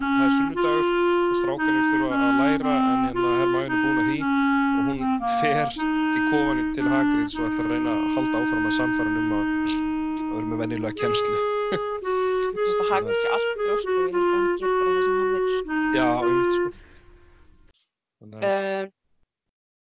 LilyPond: \new Staff \with { instrumentName = "clarinet" } { \time 4/4 \tempo 4 = 115 cis'4 f'2 dis'4 | cis'4 c'4 f'4 dis'4 | cis'4. c'8 ais4 dis'4~ | dis'4 d'4 dis'2~ |
dis'1~ | dis'4 gis'2 fis'4 | gis'4 ais'4 gis'8 fis'8 f'4 | fis'2 dis'4 f'4 | }